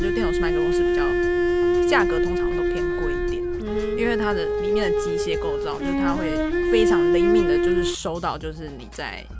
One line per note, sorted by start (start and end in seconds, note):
0.00 3.61 F4
3.66 5.80 G#4
5.80 6.15 C#4
6.15 6.51 D#4
6.51 7.95 F4